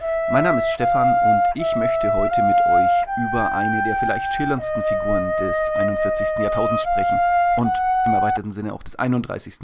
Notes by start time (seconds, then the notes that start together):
0.00 E5
0.78 F5
1.57 E5
2.29 F5
3.06 G5
4.57 D#5
6.84 F5
7.62 F#5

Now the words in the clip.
Mein Name ist Stefan und ich möchte heute mit euch über eine der vielleicht schillerndsten Figuren des 41. Jahrtausends sprechen und im erweiterten Sinne auch des 31.